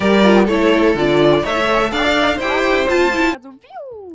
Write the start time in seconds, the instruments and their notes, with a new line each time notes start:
0.00 cello G3, viola G4, violin A#4 D5
0.23 viola F4
0.45 cello A3, viola E4, violin A4 C#5
0.94 cello D3, viola F4, violin D5
1.42 cello A3, viola A4, violin C#5 E5
1.91 cello D4, violin D5 F5
2.35 cello E4, violin C5 G5
2.43 viola G4
2.87 viola F4, cello F4, violin A5
3.13 viola E4